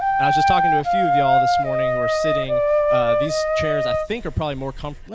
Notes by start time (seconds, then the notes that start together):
0.00 G5
0.83 F5
1.64 D#5
2.47 D5
3.27 D#5